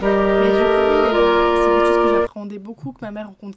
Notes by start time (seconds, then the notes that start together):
0.00 G3 G4 A#4 D#5
0.57 A3
1.10 A#3 F4 D5